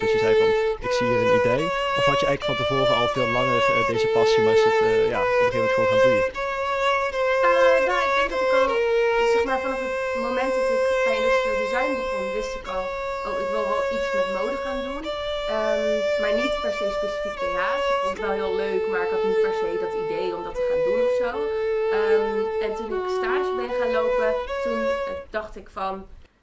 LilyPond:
\new Staff \with { instrumentName = "violin" } { \time 4/4 \tempo 4 = 76 a'4 b'4 cis''4 d''4 | cis''4 a'4. b'8 c''4 | cis''4 c''4 cis''8 c''8 ais'4 | c''1 |
cis''2. d''4~ | d''2 cis''4 a'4~ | a'2 b'4 a'4~ | a'4 fis'4 b'4 cis''4 | }